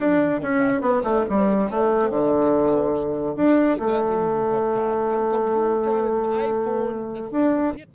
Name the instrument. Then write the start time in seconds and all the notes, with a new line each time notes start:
bassoon
0.00 D4
0.42 C#4
0.81 B3
1.03 A3
1.29 G3
1.70 A3
2.09 D3
3.36 D4
3.78 A3
7.31 D4